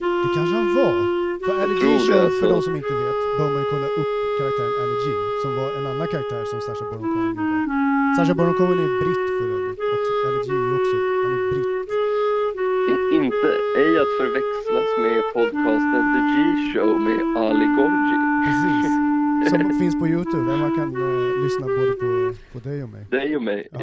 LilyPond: \new Staff \with { instrumentName = "clarinet" } { \time 4/4 \tempo 4 = 86 f'2 fis'2 | gis'1~ | gis'2 e'8 dis'8 cis'4 | fis'2 gis'4 fis'4~ |
fis'4 gis'4 fis'4 gis'4~ | gis'4 a'4 ais'16 d'4.~ d'16 | e'4 d'2.~ | d'4 e'4 fis'4 g'8 fis'8 | }